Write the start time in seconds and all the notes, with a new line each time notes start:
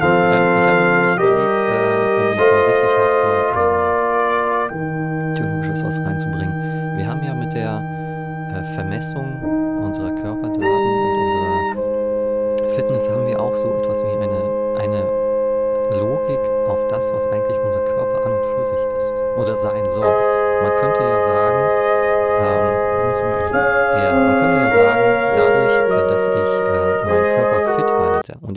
0.00 F3 C4 A4 F5
1.16 G3 G4 A#4 D#5
2.37 A3 F4 C5
3.54 A#3 A#4 D5
4.68 D#3 D#4 G5
9.42 D#4
10.61 G3 A#5
11.74 G#3 C5 G#5
20.01 G#4 D#5
23.51 C#4 C#5 F5
24.10 C4
24.70 A#3 A#4
25.31 G#3
25.86 F#3 D#5
27.04 G#3 G#4 C5
27.65 F#4 A#4